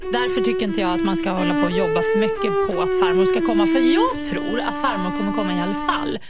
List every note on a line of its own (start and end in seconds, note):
0.02 0.68 F#4
0.68 1.36 E4
1.37 1.70 D4
1.70 2.36 A4
2.36 2.70 G4
2.73 3.39 F#4
3.39 4.07 E4
4.11 6.15 D4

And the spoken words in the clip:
Därför tycker inte jag att man ska hålla på och jobba för mycket på att farmor ska komma. För jag tror att farmor kommer komma i alla fall.